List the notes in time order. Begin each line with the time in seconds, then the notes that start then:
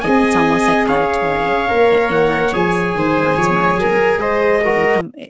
0.00 C4 G#4 D#5 G#5
0.87 C#4 C#5 F5
1.68 A#3 A#4
2.11 F#5
2.52 F3 G#4 G#5
2.94 D#3 C5
3.36 F3 C#5
3.76 F#3 A#4
4.17 G#3 C5 D#5
4.63 F#4 A#4